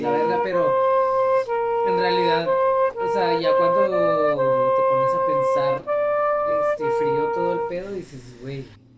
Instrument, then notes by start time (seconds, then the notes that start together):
saxophone
0.00 A#4
0.50 C5
1.45 A#4
2.44 C5
2.94 A#4
3.41 C5
3.89 D5
4.35 C5
5.85 D5
6.77 A#4